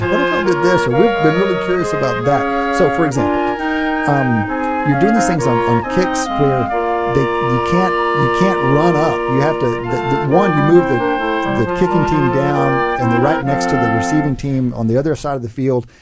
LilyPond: <<
  \new Staff \with { instrumentName = "flute" } { \time 4/4 \tempo 4 = 134 gis''4 cis''4 f''4 dis''4~ | dis''4 f''2 gis''4 | g''2 gis''4 f''4 | ais''4 gis''8 g''8 f''2 |
ais''1~ | ais''2 a''4 g''4~ | g''2 a''2 | g''2 f''2 | }
  \new Staff \with { instrumentName = "oboe" } { \time 4/4 c''4 ais'4 cis''2 | c''4 cis''2 ais'4~ | ais'2 gis'2 | cis''4 dis''2 d''4~ |
d''1~ | d''2 f''4 d''4 | c''2~ c''8 ais'8 c''8 a'8 | d''4 c''8 ais'8 a'2 | }
  \new Staff \with { instrumentName = "clarinet" } { \time 4/4 f'2 ais'2 | gis'2. f'4 | dis'2. cis'8 dis'8 | f'4 dis'4 c'4 f'4~ |
f'1~ | f'1 | e'8 d'8 e'4 f'2~ | f'4 e'4 c'2 | }
  \new Staff \with { instrumentName = "bassoon" } { \time 4/4 f4 ais4. gis8 fis4 | gis4 cis'2 d'4 | dis'2 c'4 cis'8 c'8 | ais4 c'4 gis4 ais4~ |
ais1~ | ais2 a4 ais8 g8 | c'8 ais8 a8 g8 f8 g8 f4 | ais4 c'4 f2 | }
>>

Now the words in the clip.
What if y'all did this, or we've been really curious about that. So, for example, um, you're doing these things on, on kicks where they you can't you can't run up. You have to the, the one you move the the kicking team down and they're right next to the receiving team on the other side of the field